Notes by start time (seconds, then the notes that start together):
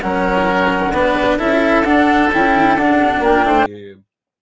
0.00 F#3 C#4 A#4 F#5
0.91 B3 D4 B4
1.37 C#4 E4 A4 E5
1.84 D4 F#5
2.32 C#4 E4 G5
2.76 D4 F#5
3.19 A#3 A#4 G5
3.43 A3 C5